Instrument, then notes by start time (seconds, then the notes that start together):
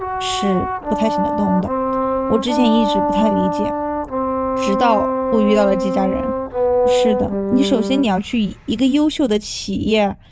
trombone
0.00 F#4
0.82 D4
1.66 C4
2.46 D4
4.07 C4
6.50 B3
7.26 G3